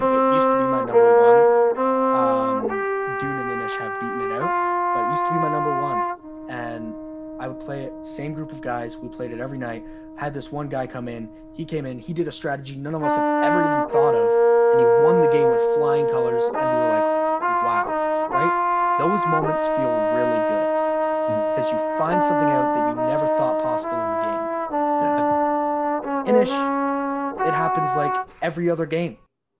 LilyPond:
\new Staff \with { instrumentName = "trombone" } { \time 4/4 \tempo 4 = 68 c'4 ais4 c'4 g'4~ | g'4 f'2 dis'4~ | dis'1~ | dis'2~ dis'8. d'4 ais16~ |
ais2~ ais8. dis'4 f'16~ | f'16 dis'8 f'4~ f'16 dis'2~ | dis'4 d'4 dis'4 e'4 | d'4. cis'16 b16 cis'4 fis'4 | }